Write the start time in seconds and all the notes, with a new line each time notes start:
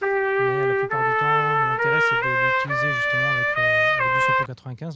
0.01 G4
0.89 A4
1.78 A#4
2.21 C5
2.68 D5
3.55 D#5
3.99 C5